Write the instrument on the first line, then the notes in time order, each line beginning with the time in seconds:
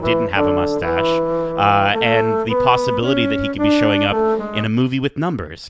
bassoon
0.00 E3
0.34 D3
0.81 E3
1.92 A3
2.47 B3
3.01 C#4
3.57 D4
4.10 A3
4.37 G#3